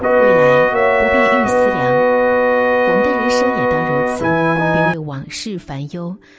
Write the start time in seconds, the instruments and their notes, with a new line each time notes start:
0.00 tuba B3, trombone F#4, horn B4, trumpet D#5
0.71 tuba A#3, horn C#5, trumpet E5
1.44 tuba B3, horn B4, trumpet D#5
4.19 tuba E3, trombone E4, trumpet G#5
4.59 trombone D#4